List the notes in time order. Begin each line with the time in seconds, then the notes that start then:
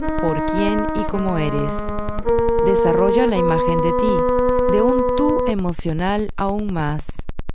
0.00 D#4
1.11 G#3
2.24 A#3
3.32 B3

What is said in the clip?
por quién y cómo eres. Desarrolla la imagen de ti, de un tú emocional aún más,